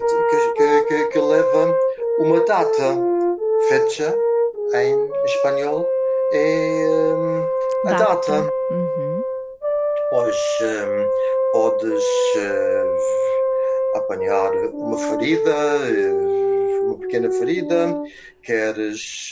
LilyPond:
\new Staff \with { instrumentName = "horn" } { \time 4/4 \tempo 4 = 106 ais'4 a'8 ais'8 c''4. ais'8~ | ais'8 a'8 f'4 a'4 ais'4 | gis'4 cis''4 c''2~ | c''1~ |
c''4 d''2 c''4~ | c''4 b'4 c''2~ | c''4 ais'4 d'4 a'4 | g'2 fis'4 d'4 | }